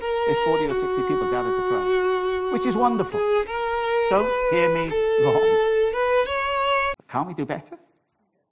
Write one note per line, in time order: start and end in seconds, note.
0.00 0.69 A#4
0.69 3.11 F#4
3.11 3.46 G#4
3.46 4.16 A#4
4.17 4.86 B4
4.89 5.92 A4
5.92 6.26 B4
6.26 6.94 C#5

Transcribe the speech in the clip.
if 40 or 60 people gather to pray, which is wonderful. Don't hear me wrong. But can't we do better?